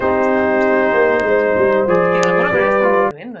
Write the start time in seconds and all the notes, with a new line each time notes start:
0.00 C4 D#4 G4 C5
0.93 A#3
1.23 G#3 C5
1.57 G3
1.86 F3 G#4 D5
2.51 G3 G4 B4
2.82 F4